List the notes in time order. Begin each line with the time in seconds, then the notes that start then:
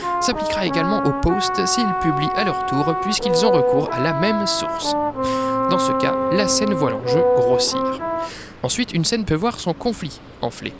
0.00 F4
0.34 D#4
0.67 C#4
1.28 F#4
3.21 B3
3.88 E4
4.82 D4
5.13 C4
7.02 B3
7.70 C4
7.98 E4